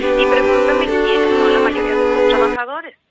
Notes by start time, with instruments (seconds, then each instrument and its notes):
0.00 cello B3, viola D4, violin G4 B4
0.44 cello C4
0.86 cello D4, violin F#4 A4
1.29 cello C4
1.72 cello B3, violin G#4 B4